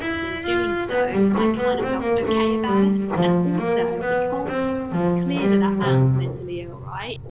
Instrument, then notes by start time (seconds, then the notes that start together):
double bass
0.00 E4
0.43 F4
0.89 B3
1.12 G3
1.37 A3
1.56 B3
1.83 C4
2.00 A#3
2.27 A3
2.66 G3
3.16 F3
3.58 A#3
4.01 B3
4.48 C4
4.92 F3
5.40 G3
5.82 C3